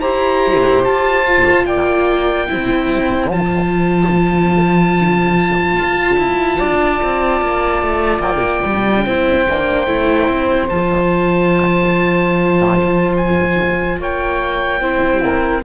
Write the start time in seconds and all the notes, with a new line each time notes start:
0.00 E4 G4 C5 A#5
0.84 F4 A5
1.25 F4
1.65 A#3 D5 G5
2.47 C4 E4 C5
3.30 F3 F4 A5
5.76 F4
6.18 E4
6.58 D4 D5
7.02 C4
7.41 A#3
7.82 A3
8.19 A#3 G5
8.65 G3
9.05 C4 E4 C5
9.49 A#3 D4
9.87 A3 E4
10.28 C4
10.69 F3 F4 A5
13.16 G#5
13.98 A#3 C#5 G5
14.80 C4 E4 C5
15.21 A#4